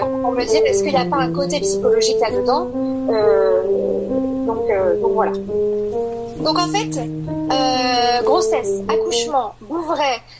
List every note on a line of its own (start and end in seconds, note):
0.00 0.42 C4
0.47 0.68 A3
0.68 0.90 G3
0.92 1.12 F3
1.12 1.34 E3
1.34 1.57 F3
1.60 1.82 G3
1.82 2.28 A3
2.29 2.72 B3
2.72 3.18 C4
3.21 3.63 A3
3.63 4.08 G3
4.08 4.54 C4
4.55 4.77 A#3
4.78 5.00 G#3
5.00 5.45 G3
5.47 5.92 G#3
5.92 6.35 A#3
6.35 7.26 D#3
7.26 7.49 D#4
7.50 7.73 D4
7.73 7.96 C4
7.96 8.18 A#3
8.20 8.62 A3
8.62 8.85 G3
8.87 9.09 A3
9.09 9.31 A#3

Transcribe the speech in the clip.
Pour me dire est-ce qu'il n'y a pas un côté psychologique là-dedans Euh, donc, donc voilà. Donc en fait, euh, grossesse, accouchement, Bouvray,